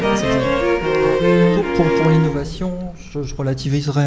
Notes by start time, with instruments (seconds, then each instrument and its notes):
0.00 cello G3, viola A#3, violin A#4 D#5
0.20 cello A3, viola C4, violin C5
0.39 cello A#3, viola C#4, violin C#5
0.60 viola F4, violin A#4
0.80 cello D#3, viola F#4, violin C5
1.18 cello F3, viola F4, violin A4
1.43 viola D#4
1.61 cello A#3, viola C#4, violin F4 A#4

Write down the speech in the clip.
à cette dynamique. Pour, l'innovation, je, relativiserai